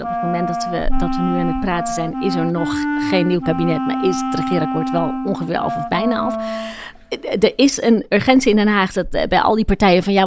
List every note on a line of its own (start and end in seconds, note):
0.00 0.85 A#3
0.87 1.68 C4
1.68 2.09 A#3
2.09 2.52 C4
2.52 3.37 D4
3.38 5.50 C4
5.51 5.90 A#3
5.90 6.75 A3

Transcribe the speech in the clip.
Op het moment dat we, dat we nu aan het praten zijn, is er nog geen nieuw kabinet. Maar is het regeerakkoord wel ongeveer af of bijna af. Er is een urgentie in Den Haag dat eh, bij al die partijen van ja,